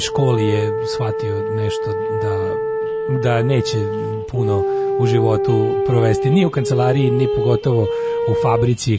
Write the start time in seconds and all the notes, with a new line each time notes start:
0.00 A4
4.33 G4
6.52 G#4
7.62 A#4